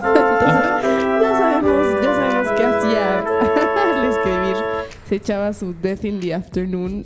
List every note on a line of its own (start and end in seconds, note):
0.00 0.43 A3
0.00 0.40 C4
0.00 0.82 A4
0.00 0.81 F5
0.40 0.82 B3
0.40 0.80 D4
0.80 1.60 C4
0.80 1.21 E4
0.80 1.22 G4
0.80 1.61 E5
1.22 1.61 F#4
1.22 1.63 A4
1.60 2.42 G3
1.60 2.02 G4
1.60 3.24 B4
1.60 2.42 D5
2.04 2.45 F4
2.44 3.25 G#3
2.44 4.88 E4
2.44 2.81 E5
2.81 3.21 D5
3.24 4.87 A3
3.24 4.86 A4
3.24 4.90 C#5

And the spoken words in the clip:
Entonces, Ajá. ya sabemos, ya sabemos qué hacía al escribir. Se echaba su Death in the Afternoon.